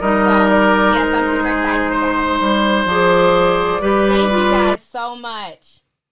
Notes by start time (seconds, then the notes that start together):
0.00 G3 D#4 A#4 D#5
0.49 D5
0.94 G#3 C5
1.43 G#4
1.90 C5
2.40 G3
2.85 F3 G#4 D5
3.81 G3 G4 B4
4.29 F4